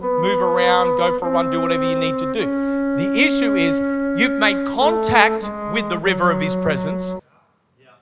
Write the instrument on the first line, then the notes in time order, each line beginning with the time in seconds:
bassoon
0.00 B3
1.21 C4
2.37 C#4
4.79 A3
5.41 G#3
6.02 F#3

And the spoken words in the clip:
move around, go for a run, do whatever you need to do. The issue is you've made contact with the river of his presence,